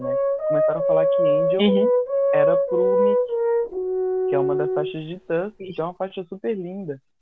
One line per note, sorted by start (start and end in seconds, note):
0.00 0.39 C#5
0.39 0.77 D#5
0.77 1.60 C#5
1.64 2.06 B4
2.06 2.67 C#5
2.67 3.28 B4
3.28 3.69 A#4
3.71 4.96 F#4